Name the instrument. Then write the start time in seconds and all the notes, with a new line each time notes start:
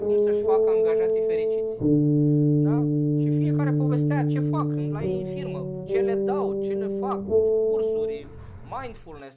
tuba
0.00 G#3
0.42 A3
1.80 D3
5.01 F#3
5.88 G3
7.29 A3